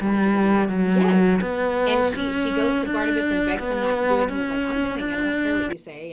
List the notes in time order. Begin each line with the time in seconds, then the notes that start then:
0.00 G3
0.68 F#3
1.41 B3
2.15 C#4
2.85 D4
3.58 B3
4.29 C#4
4.99 D4